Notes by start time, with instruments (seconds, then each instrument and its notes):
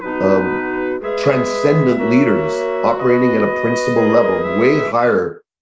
0.00 bassoon B2, clarinet D#4, horn F#4, trumpet B4
0.99 bassoon G#3, clarinet G#4, horn B4, trumpet E5
1.95 bassoon A#3, clarinet F#4, horn C#5
2.98 bassoon B3, horn B4, trumpet D#5
3.93 bassoon A#3, clarinet G#4
4.43 bassoon G#3, trumpet E5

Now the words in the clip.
um, transcendent leaders operating at a principle level way higher.